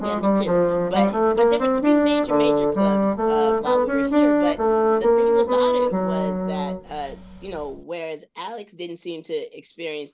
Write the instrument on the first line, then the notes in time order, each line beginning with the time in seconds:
bassoon
0.00 G#3
0.21 G3
0.46 F3
0.93 G3
1.12 A3
1.36 A#3
1.59 C4
1.81 D4
2.28 D3
2.74 G3
3.16 A3
3.64 B3
3.86 C#4
4.10 D4
4.57 A3
5.01 A#3
5.45 B3
5.90 F#3